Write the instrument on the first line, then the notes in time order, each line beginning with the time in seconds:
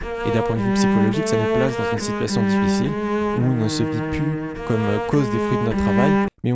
cello
0.02 A#3
0.56 G3
1.12 A3
1.69 A#3
1.99 G#3
2.29 G3
2.86 G#3
3.41 D#3
4.55 A#3
5.13 G#3
5.73 G3